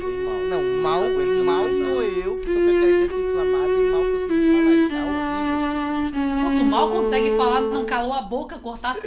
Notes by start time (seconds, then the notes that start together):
0.00 F#4
2.46 F4
3.10 F#4
4.29 E4
4.90 D4
6.13 C#4
6.74 A3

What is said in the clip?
bem mal. Não, Ele tá mal, aguentando mal cantar. tô eu que tô com a garganta inflamada e mal consigo falar. Ele tá horrível. Pô, tu mal consegue falar, não calou a boca, cortasse